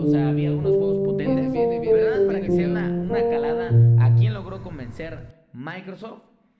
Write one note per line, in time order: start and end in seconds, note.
0.00 0.61 D3
0.63 1.24 G3
1.25 1.55 C4
1.55 1.85 A#3
1.85 2.14 A3
2.14 2.44 G3
2.47 3.08 F3
3.09 3.69 A#3
3.69 4.30 A#2